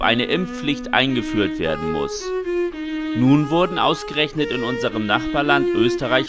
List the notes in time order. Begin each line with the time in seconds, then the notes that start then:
0.00 B3
1.08 D#4
1.64 G#4
2.20 F#4
2.44 F4
2.72 D#4
3.26 G#4
4.38 A#4
4.90 D#4
5.45 F4
6.01 D#4